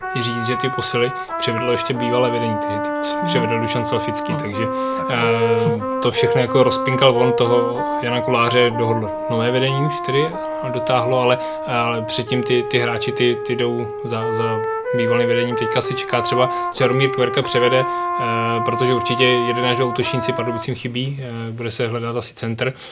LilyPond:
\new Staff \with { instrumentName = "trombone" } { \time 4/4 \tempo 4 = 93 fis'2 e'4 d'4~ | d'2. c'4 | ais4 c'8 ais8 c'4 ais8 c'8 | d'8 dis'8 f'8 d'8 dis'4 f'4 |
dis'2. gis'4~ | gis'2 a'4 b'4 | a'8 g'8 f'4 g'4 f'4~ | f'2. e'4 | }